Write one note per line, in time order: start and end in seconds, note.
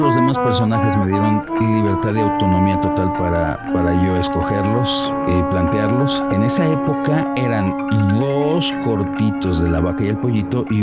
0.00 0.31 E4
0.31 0.67 B3
0.70 1.06 C#4
1.08 1.44 D4
1.44 2.12 E4
2.12 3.55 D4
3.59 10.71 C#4